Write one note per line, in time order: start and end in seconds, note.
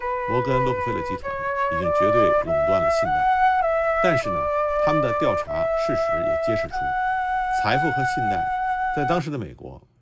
0.00 1.20 B4
1.22 1.83 C#5
1.83 2.43 D5
2.45 3.04 E5
3.04 3.62 F#5
3.62 4.22 E5
4.23 5.44 D5
5.46 6.67 E5
6.70 9.22 F#5